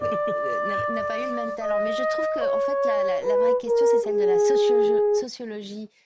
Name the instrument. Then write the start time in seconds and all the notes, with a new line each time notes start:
horn
0.00 D5
1.61 D#5
2.40 C#5
3.22 B4
3.66 A#4
4.03 G#4